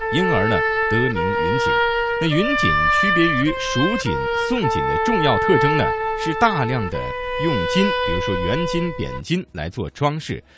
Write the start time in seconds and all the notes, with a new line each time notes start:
0.00 A4
1.14 A#4
2.30 D5
3.46 C5
4.05 A#4
4.62 A4
6.92 B4